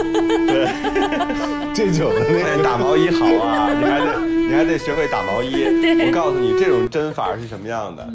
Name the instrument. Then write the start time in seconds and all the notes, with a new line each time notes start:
viola
0.00 E4
0.71 D4
2.06 A4
2.40 G4
2.75 F#4
3.09 E4
3.42 D4
4.15 E4
4.79 B4
5.53 E4
6.20 F#4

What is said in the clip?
对，这酒的那个。打毛衣好啊， 你还得你还得学会打毛衣。对。我告诉你，这种针法是什么样的？